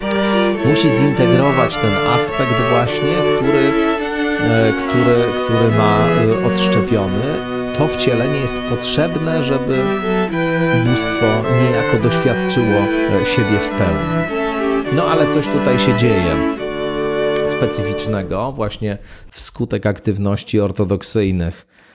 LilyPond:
<<
  \new Staff \with { instrumentName = "violin" } { \time 4/4 \tempo 4 = 105 d''4 cis''4 d''8 e''8 f''4 | e''4 d''4 e''4 fis''4~ | fis''8 e''8 dis''4 e''4 cis''4 | dis''1~ |
dis''4 e''4 g''4 fis''4 | e''8 fis''8 g''2 fis''4 | e''2 d''4 e''4~ | e''4 d''2. | }
  \new Staff \with { instrumentName = "violin" } { \time 4/4 ais'4 a'4. cis''8 d''4 | cis''4 a'2. | fis'2 gis'4 fis'4~ | fis'1~ |
fis'4 g'8 a'8 b'4 d''4 | c''4 b'2.~ | b'4 a'8 g'8 fis'4 b'4 | a'8 e'8 fis'2. | }
  \new Staff \with { instrumentName = "viola" } { \time 4/4 g'8 f'8 e'4 f'8 g'8 a'4~ | a'8 g'8 fis'4 e'4 d'4 | cis'4 b2 ais4 | b1~ |
b2 e'2 | a'4 g'8 fis'8 e'4 d'4~ | d'4 cis'4 d'2 | cis'4 a2. | }
  \new Staff \with { instrumentName = "cello" } { \time 4/4 g4 a8 g8 f8 e8 d4 | a4 d4 cis'4 d'4 | ais4 b4 e4 fis4 | b,1 |
b4 g8 fis8 e4 a,8 b,8 | c8 d8 e8 fis8 g8 a8 b8 a8 | g8 e8 a4 d4 g4 | a4 d2. | }
>>